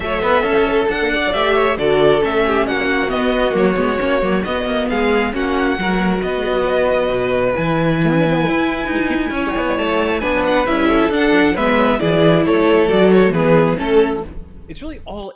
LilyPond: <<
  \new Staff \with { instrumentName = "violin" } { \time 4/4 \tempo 4 = 135 e''2 fis''4 e''4 | d''4 e''4 fis''4 dis''4 | cis''2 dis''4 f''4 | fis''2 dis''2~ |
dis''4 gis''2.~ | gis''2 a''4 gis''8 fis''8 | e''4 fis''4 e''4 d''4 | cis''4 d''8 cis''8 b'4 a'4 | }
  \new Staff \with { instrumentName = "violin" } { \time 4/4 cis''8 b'8 a'4. d''4 cis''8 | a'4. g'8 fis'2~ | fis'2. gis'4 | fis'4 ais'4 b'2~ |
b'1~ | b'4 cis''2 b'4~ | b'8 a'4. b'4 gis'4 | a'2 gis'4 a'4 | }
  \new Staff \with { instrumentName = "viola" } { \time 4/4 a'2. g'4 | fis'4 cis'2 b4 | ais8 b8 cis'8 ais8 b2 | cis'4 fis'2.~ |
fis'4 e'2.~ | e'2. d'4 | e'4 d'4 b4 e'4~ | e'4 fis'4 b4 cis'4 | }
  \new Staff \with { instrumentName = "cello" } { \time 4/4 a8 b8 cis'4 d'4 a4 | d4 a4 ais4 b4 | fis8 gis8 ais8 fis8 b8 ais8 gis4 | ais4 fis4 b2 |
b,4 e2 e'4 | dis'4 cis'8 b8 a4 b4 | cis'4 d'4 gis4 e4 | a4 fis4 e4 a4 | }
>>